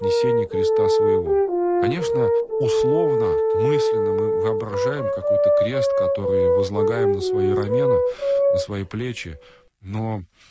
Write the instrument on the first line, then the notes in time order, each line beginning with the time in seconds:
horn
0.00 A#4
0.51 A4
1.25 G4
1.48 F4
1.98 A#4
2.49 A4
4.69 B4
4.96 C#5
5.21 D5
5.70 C#5
6.21 B4
6.74 A4
6.94 G4
7.18 F#4
7.67 B4
8.18 C#5